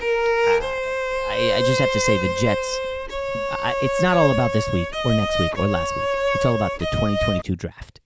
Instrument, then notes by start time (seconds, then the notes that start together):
violin
0.00 A#4
0.60 C5
3.09 C#5
4.92 D#5
5.55 C#5
6.80 D#5